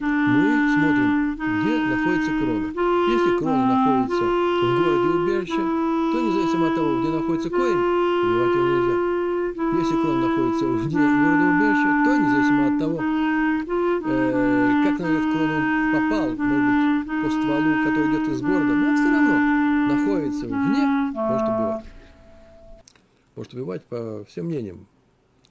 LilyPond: \new Staff \with { instrumentName = "clarinet" } { \time 4/4 \tempo 4 = 88 d'2 dis'2 | f'4 c'4 f'2 | e'2. f'4~ | f'2 e'2 |
d'2. dis'4 | f'8 dis'8 d'4 dis'2 | d'4 dis'2 d'4~ | d'2 cis'4 a4 | }